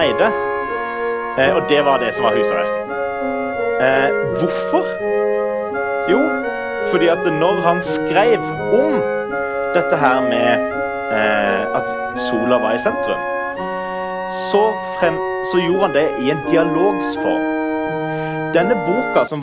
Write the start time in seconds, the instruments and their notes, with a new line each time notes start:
0.00 tuba C#4, trombone F4, horn G#4, trumpet C#5
0.68 tuba A#3, horn A#4
1.43 tuba F#3, trombone F#4, trumpet D#5
2.12 tuba G#3, trombone G#4, horn C5
2.86 tuba C#4, horn C#5, trumpet F5
3.19 tuba C4
3.55 tuba A#3, trombone A#4
3.92 tuba G#3
4.29 tuba F#3, trumpet D#5
4.99 tuba G#3, trombone G#4, horn C5
5.69 tuba C#4, horn C#5, trumpet F5
6.08 tuba C4
6.42 tuba A#3, trombone A#4, trumpet F#5
6.79 tuba G#3
7.11 tuba F#3, trombone G#4, trumpet G#5
7.47 tuba F3
7.84 tuba D#3, trombone A#4, trumpet F#5
8.22 trombone F#4, horn C5
8.38 horn A#4
8.57 tuba G#3, trombone D#4, horn C5
8.92 trombone G#4
9.28 tuba C#4, horn C#5, trumpet F5
9.98 tuba C4, trumpet D#5, horn D#5
10.70 tuba C#4, horn C#5, trumpet F5
11.42 tuba A#3, trombone F#4, trumpet F#5
12.13 tuba B3, horn D#5, trumpet G#5
12.83 trombone F4, horn C#5
12.89 tuba C#4
13.56 tuba F#3, trombone F#4, trumpet A#5
15.03 tuba F#4
15.69 tuba C#4, trombone G#4, trumpet G#5
16.41 tuba D4, trombone F4, horn A#4
17.14 trombone D#4, tuba D#4, trumpet G5
17.86 tuba D#3
18.57 tuba A#3, trombone D4, trumpet F5
18.91 horn G#4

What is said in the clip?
eide. og det var det som var husarresten. Eh, hvorfor? Jo, fordi at når han skrev om dette her med eh, at sola var i sentrum, så, frem, så, gjorde han det i en dialogsform. Denne boka, som